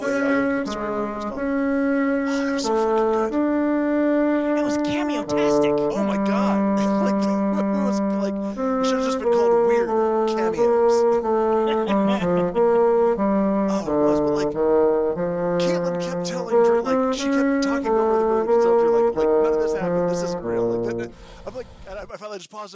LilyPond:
\new Staff \with { instrumentName = "bassoon" } { \time 4/4 \tempo 4 = 91 cis'4 gis4 cis'2 | a4 d'2. | d4 g2.~ | g4 c'4 ais4 a4 |
ais4 a4 g8 f8 ais4 | g4 d4 dis4 f4~ | f4 ais8 c'8 cis'4 a4 | ais4 dis4 f4 ais,4 | }